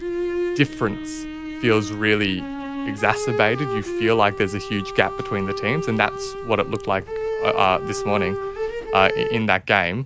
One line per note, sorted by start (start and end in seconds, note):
0.00 0.59 F4
0.63 2.37 D#4
2.37 2.96 C#4
2.97 3.53 G#4
3.53 3.83 G4
3.85 4.12 F4
4.12 7.06 G4
7.06 7.65 A4
7.67 8.55 G4
8.55 8.70 A4
8.70 8.84 A#4
8.86 9.42 A4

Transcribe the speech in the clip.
difference feels really exacerbated. You feel like there's a huge gap between the teams, and that's what it looked like uh, uh, this morning uh, in that game.